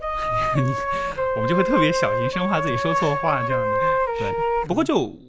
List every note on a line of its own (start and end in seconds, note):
0.00 0.55 D#5
0.55 1.13 C#5
1.16 2.32 C5
2.32 3.48 C#5
3.49 4.06 C5
4.06 4.64 A#4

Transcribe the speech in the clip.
你我们就会特别小心，生怕自己说错话这样的。对，不过就